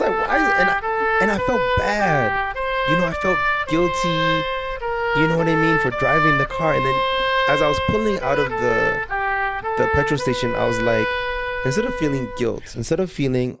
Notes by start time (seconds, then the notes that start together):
0.00 A4
0.28 G4
0.81 A4
1.37 B4
1.99 G4
2.54 C5
3.11 D5
3.66 C5
4.80 A#4
5.37 A4
5.90 D5
6.49 C5
8.20 B4
8.49 A4
9.09 G4
9.63 A4
10.18 B4